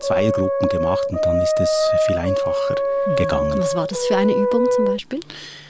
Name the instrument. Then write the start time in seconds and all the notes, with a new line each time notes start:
horn
0.00 C#5
1.13 D#5
2.23 C#5
3.91 B4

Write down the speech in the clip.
Zweiergruppen gemacht und dann ist es viel einfacher gegangen. Was war das für eine Übung zum Beispiel?